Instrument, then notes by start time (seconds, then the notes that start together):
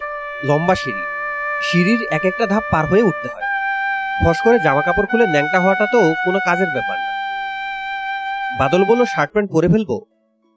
trumpet
0.00 D5
3.40 G5
5.08 F#5
6.75 G5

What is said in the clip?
লম্বা সিঁড়ি। সিঁড়ির এক একটা ধাপ পার হয়ে উঠতে হয়। ফস করে জামা কাপড় খুলে ন্যাংটা হওয়াটা তো কোনো কাজের ব্যাপার না। বাদল বলল, শার্ট প্যান্ট পরে ফেলব?